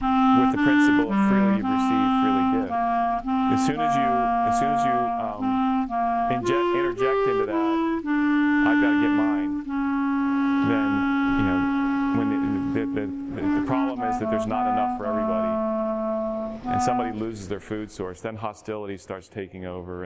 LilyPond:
\new Staff \with { instrumentName = "clarinet" } { \time 4/4 \tempo 4 = 112 c'4 d'4 g4 c'4~ | c'4 ais4 c'4 ais4~ | ais2 c'4 ais4 | f'4 g'4 e'4 d'4~ |
d'2 cis'2~ | cis'1~ | cis'4 d'8 cis'8 b8 a8 b4 | a2. b4 | }